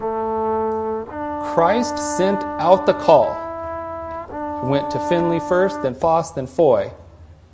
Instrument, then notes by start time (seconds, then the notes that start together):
trombone
0.00 A3
1.10 D4
3.21 E4
4.31 D4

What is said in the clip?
Christ sent out the call. It went to Finley first, then Foss, then Foy.